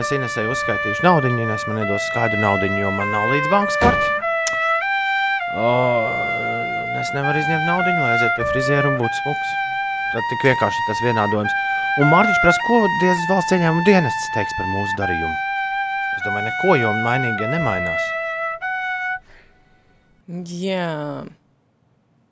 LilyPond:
\new Staff \with { instrumentName = "trumpet" } { \time 4/4 \tempo 4 = 100 d''2. e''4~ | e''4 c''4 d''4 e''4 | g''4 f''2. | g''4 f''4 d''4 g''4~ |
g''4 ais''2 g''4 | f''4 ais''4 a''2~ | a''4 g''2 fis''4~ | fis''4 e''2 fis''4 | }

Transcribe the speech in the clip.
Es Inesai uzskaitīšu naudu, Ines man nedos skaidru naudu, jo man nav līdz bankas karti. O, es nevaru izņemt naudu, lai aizietu pie friziera un būtu smuks. Tad tik vienkārši tas vienādojums. Un Mārtiņš prasa, ko valsts ieņēmuma dienests teiks par mūsu darījumu. Es domāju, neko, jo mainīgi nemainās. Jā,